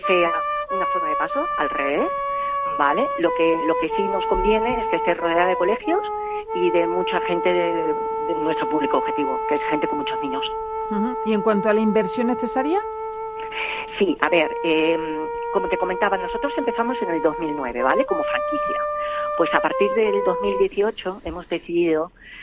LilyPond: \new Staff \with { instrumentName = "saxophone" } { \time 4/4 \tempo 4 = 93 d''4 cis''4 d''4 cis''4~ | cis''4 b'4 a'2 | b'4 gis'4 a'2~ | a'1~ |
a'1~ | a'2 ais'2~ | ais'2.~ ais'8 c''8 | d''2~ d''8 c''8 b'4 | }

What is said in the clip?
sea una zona de paso, al revés, ¿vale? Lo que, lo que sí nos conviene es que esté rodeada de colegios y de mucha gente de, nuestro público objetivo, que es gente con muchos niños. ¿Y en cuanto a la inversión necesaria? Sí, a ver, eh, como te comentaba, nosotros empezamos en el 2009, ¿vale? Como franquicia. Pues a partir del 2018 hemos decidido